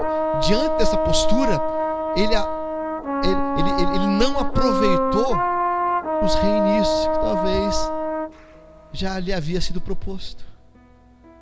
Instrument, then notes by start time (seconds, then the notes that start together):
trombone
0.00 D#4
3.03 C#4
4.52 C4
5.30 F4
6.03 D#4